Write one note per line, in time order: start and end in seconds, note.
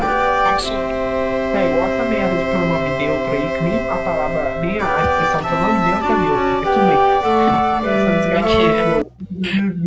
0.00 0.61 B3
0.00 6.00 G4
0.00 0.61 D5
0.00 0.60 G5
0.61 4.81 C4
0.61 4.79 C5
0.61 4.81 E5
4.79 5.44 B3
4.79 5.39 D5
4.79 5.41 G5
5.42 6.02 C4
5.42 6.00 E5
5.42 6.62 A5
6.00 6.32 D4
6.00 6.62 F#4
6.00 8.40 D5
6.34 6.63 C#4
6.62 7.23 B3
6.62 7.21 G4
6.62 7.21 G5
7.21 7.82 A3
7.21 7.81 A4
7.21 7.81 F#5
7.82 8.42 G3
7.82 8.41 B4
7.82 9.02 E5
8.41 9.02 A3
8.41 9.01 A4
8.41 8.72 C#5
8.72 9.02 B4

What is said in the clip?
um absurdo. É igual essa merda de pronome neutro aí, que nem a palavra, nem a expressão pronome neutro é neutra, mas tudo bem. É, essa desgraça que aí, eu-?